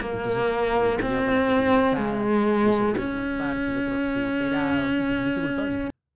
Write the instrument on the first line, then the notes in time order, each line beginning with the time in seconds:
cello
0.00 A#3
1.01 C4
1.97 G#3
2.97 C#4